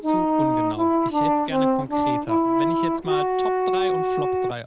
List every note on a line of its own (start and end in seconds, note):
0.00 0.74 D#4
0.74 1.10 E4
1.10 1.48 D4
1.48 1.85 C4
1.87 2.24 D4
2.24 2.99 E4
3.02 4.51 F#4